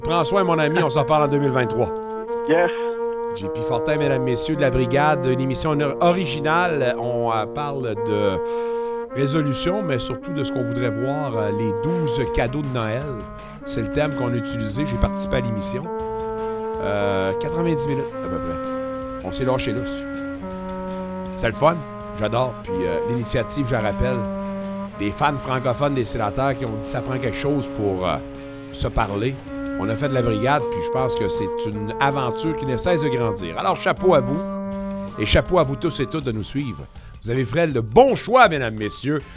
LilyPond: \new Staff \with { instrumentName = "bassoon" } { \time 4/4 \tempo 4 = 53 ais4 a4 ais4 dis4 | f4 ais,2 ais4 | c'4 cis'4 ais4 gis4 | cis'4 g4 a4 ais4 |
c'4 cis'4 fis4 gis4 | ais8 gis8 g4 gis4 cis4~ | cis2 cis'8 c'8 ais4 | a4 ais8 gis8 g4 gis4 | }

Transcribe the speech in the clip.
Prends soin, mon ami, on s'en parle en 2023. Yes. JP Fortin, mesdames, messieurs de la Brigade, une émission or- originale. On parle de résolution, mais surtout de ce qu'on voudrait voir, les 12 cadeaux de Noël. C'est le thème qu'on a utilisé. J'ai participé à l'émission. Euh, 90 minutes à peu près. On s'est lâché là. C'est le fun. J'adore. Puis euh, l'initiative, je rappelle, des fans francophones des sénateurs qui ont dit ça prend quelque chose pour euh, se parler. On a fait de la brigade, puis je pense que c'est une aventure qui ne cesse de grandir. Alors, chapeau à vous, et chapeau à vous tous et toutes de nous suivre. Vous avez fait le bon choix, mesdames, messieurs.